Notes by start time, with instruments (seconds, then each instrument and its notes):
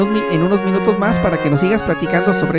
0.00 cello C#4, trombone F4, violin G#4, clarinet C#5
0.51 cello F#3, trombone F#4, violin A#4
1.01 cello F3, violin C5, clarinet D#5
1.26 cello D#3
1.52 cello C#3, trombone G#4, violin C#5, clarinet F5
1.78 clarinet F#5
1.89 clarinet G#5
2.03 cello F#3, trombone A#4, clarinet F#5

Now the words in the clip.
unos, en unos, minutos más para que nos sigas platicando sobre